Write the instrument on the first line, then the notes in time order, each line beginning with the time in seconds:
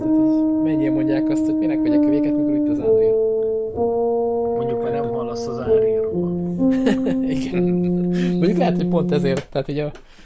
tuba
0.00 D#4
1.86 D4
2.80 A3
3.76 A#3
5.65 A3
6.12 F3
6.58 C4
7.50 F3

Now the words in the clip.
Tehát így mennyien mondják azt, hogy minek vegyek Quake-et, mikor itt az Unreal. Mondjuk már nem hallasz az Unreal-ról. Igen. Mondjuk lehet, hogy pont ezért, tehát így a,